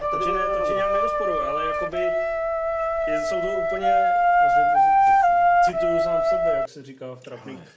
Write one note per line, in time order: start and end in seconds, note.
0.00 1.90 D5
1.91 3.81 E5
3.81 4.74 F5
4.74 5.22 G5
5.22 5.70 F5
5.71 6.65 E5